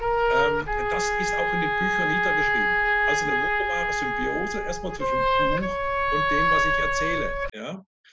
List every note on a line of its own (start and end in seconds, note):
0.00 0.62 A#4
0.66 4.99 G#4
4.99 5.61 C5
5.61 7.48 C#5